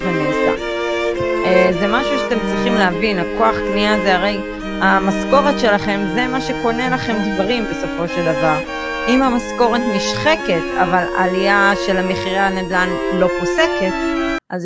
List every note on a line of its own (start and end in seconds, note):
0.00 0.56 C4
0.00 0.55 D#4
0.00 0.28 G4
0.00 0.56 C5
0.30 0.57 A4
0.56 1.15 A#3
0.56 2.30 F4
0.56 1.14 A#4
0.56 1.14 D5
1.14 1.72 A3
1.14 1.71 C5
1.71 2.01 A#3
1.71 2.86 A#4
1.71 2.29 D5
2.03 2.32 G#3
2.30 2.87 G3
2.30 10.38 D#4
2.30 2.88 D#5
2.86 4.60 G#3
2.86 4.59 G#4
2.86 4.59 C5
4.59 5.77 G3
4.59 8.06 A#4
4.59 5.75 D#5
5.77 6.92 D#3
5.77 8.07 G5
6.92 7.50 D#4
7.50 8.06 C#4
8.06 8.63 C4
8.06 8.64 C5
8.06 8.65 G#5
8.63 9.21 A#3
8.63 9.23 C#5
8.63 9.23 G5
9.23 10.39 G#3
9.23 10.36 C5
9.23 10.96 G#5
10.36 10.68 C#4
10.36 12.68 F4
10.36 12.67 C#5
10.68 10.97 C4
10.97 12.70 A#3
10.97 13.27 A#5
12.69 13.26 E4
12.69 13.27 G4
12.69 13.56 C5
13.26 13.84 F4
13.26 14.14 A5
13.57 13.86 D5
13.84 14.38 C#4
13.84 14.38 E4
13.84 14.38 E5
14.15 14.38 G5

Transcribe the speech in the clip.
ונעשה. אה, זה משהו שאתם צריכים להבין, הכוח קנייה זה הרי המשכורת שלכם, זה מה שקונה לכם נכון. דברים בסופו של דבר. אם המשכורת נשחקת, אבל עלייה של המחירי הנדל"ן לא פוסקת, אז